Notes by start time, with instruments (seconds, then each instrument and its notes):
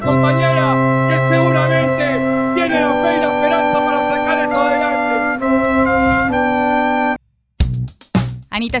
0.00 tuba C3, trombone C4, horn G4, trumpet E5
1.80 tuba C4
2.68 tuba B3, trombone D4, trumpet G5
4.50 trumpet F5
5.38 trombone C4, tuba C4, trumpet E5
5.85 trumpet F5
6.27 tuba B3, trombone D4, trumpet G5